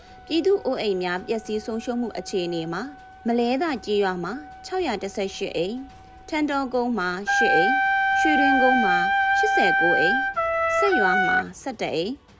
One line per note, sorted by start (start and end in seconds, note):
0.00 7.24 F#5
7.26 10.36 G5
10.36 10.88 E5
10.90 11.42 F#5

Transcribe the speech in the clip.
ပြည်သူ့အိုးအိမ်များပျက်စီးဆုံးရှုံးမှုအခြေအနေမှာမလဲသာကြေးရွာမှာ 618အိမ် ထန်တော်ကုန်းမှာ8အိမ် ရွှေတွင်ကုန်းမှာ 89အိမ် ဆက်ရွာမှာ17အိမ်